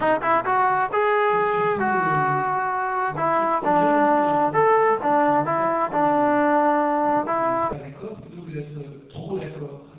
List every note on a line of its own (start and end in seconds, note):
0.00 0.20 D#4
0.21 0.44 E4
0.45 0.90 F#4
0.92 1.79 G#4
1.79 3.15 F#4
3.17 3.62 E4
3.64 4.53 D4
4.53 4.98 A4
5.02 5.45 D4
5.45 5.91 E4
5.92 7.26 D4
7.26 7.71 E4